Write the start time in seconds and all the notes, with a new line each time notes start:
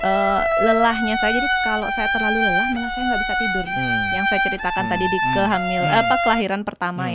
0.00 E5
0.89 F#5
1.81 G5
2.76 F#5
3.65 G5
4.58 A5
5.50 F5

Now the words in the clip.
Eh, lelahnya saya. Jadi kalau saya terlalu lelah malah saya nggak bisa tidur. Hmm. yang saya ceritakan Hmm, tadi di hmm, kehamil hmm. apa kelahiran pertama Hmm.